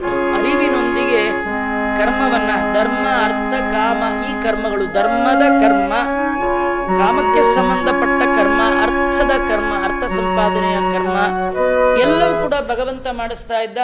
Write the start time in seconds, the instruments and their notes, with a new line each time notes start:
0.00 bassoon C#3, clarinet F4, oboe G#4, flute C#5
1.44 bassoon G#3, clarinet C4, flute D#5
4.92 clarinet C#4, bassoon C#4, flute F5
5.88 oboe C#5, flute G#5
6.13 clarinet D#4
6.37 bassoon C#3, clarinet F4
6.84 bassoon F#3, clarinet F#4, flute A#5
7.11 bassoon G#3
7.31 bassoon A#3
7.55 bassoon F#3
7.79 bassoon C#4, clarinet F4, flute G#5
10.08 bassoon F#3, clarinet F#4, flute A#5
11.04 flute F#5
11.53 bassoon B3, oboe B4, flute D#5
11.99 bassoon E3, clarinet G#4, flute E5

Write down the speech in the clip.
ಅರಿವಿನೊಂದಿಗೆ ಕರ್ಮವನ್ನು ಧರ್ಮ, ಅರ್ಥ, ಕಾಮ, ಈ ಕರ್ಮಗಳು ಧರ್ಮದ ಕರ್ಮ, ಕಾಮಕ್ಕೆ ಸಂಬಂಧಪಟ್ಟ ಕರ್ಮ, ಅರ್ಥದ ಕರ್ಮ, ಅರ್ಥ ಸಂಪಾದನೆಯ ಕರ್ಮ, ಎಲ್ಲವೂ ಕೂಡ ಭಗವಂತ ಮಾಡಿಸ್ತಾ ಇದ್ದ.